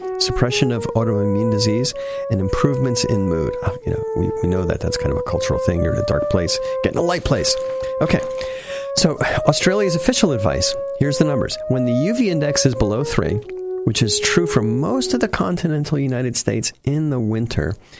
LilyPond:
\new Staff \with { instrumentName = "horn" } { \time 4/4 \tempo 4 = 125 fis'4 gis'8 ais'8 b'2 | cis''4 b'2. | a'2 b'4 c''4 | d''4. c''4 b'8 c''4~ |
c''2 cis''4 dis''4 | c''4 cis''2 c''4 | dis''4. cis''4 c''8 ais'8 gis'8 | fis'4 gis'2 fis'4 | }